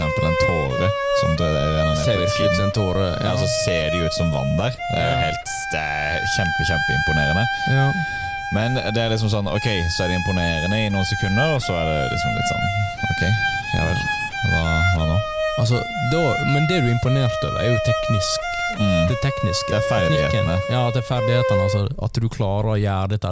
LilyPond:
\new Staff \with { instrumentName = "violin" } { \time 4/4 \tempo 4 = 88 c''4 cis''4 dis''4 d''4 | dis''2. f''4 | g''1~ | g''2 gis''2 |
g''4 f''2 g''4 | gis''4 g''8 f''8 dis''4 f''4~ | f''4 dis''2 f''8 dis''8 | cis''2. c''4 | }